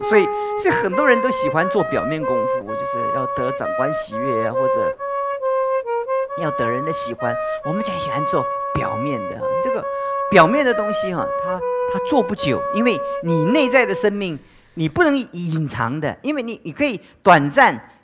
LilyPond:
\new Staff \with { instrumentName = "saxophone" } { \time 4/4 \tempo 4 = 136 gis'4. ais'8 c''4. cis''8 | dis''4 c''4 cis''2~ | cis''16 dis''4 cis''4 c''4 cis''8.~ | cis''16 c''4 ais'8 c''8 cis''4.~ cis''16~ |
cis''16 dis''4 cis''2~ cis''8.~ | cis''4~ cis''16 c''4 cis''4.~ cis''16~ | cis''16 dis''4 cis''4 b'4.~ b'16 | cis''2 b'2 | }